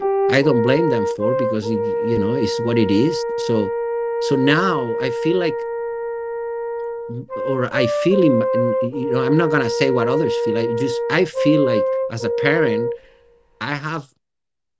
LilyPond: \new Staff \with { instrumentName = "horn" } { \time 4/4 \tempo 4 = 148 g'4 ais'2 c''4 | ais'1~ | ais'1~ | ais'1~ |
ais'2 c''4 d''4 | c''2 ais'2~ | ais'1 | c''2 ais'2 | }